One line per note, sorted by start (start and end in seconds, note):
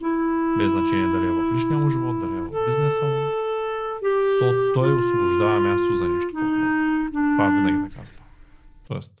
0.00 2.50 E4
2.50 4.01 A4
4.01 4.78 G4
4.80 6.31 F4
6.31 7.08 D#4
7.10 7.87 D4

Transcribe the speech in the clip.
без значение дали е в личния му живот, дали е в бизнеса му, то той освобождава място за нещо по-хубаво. Това винаги така става. Тоест,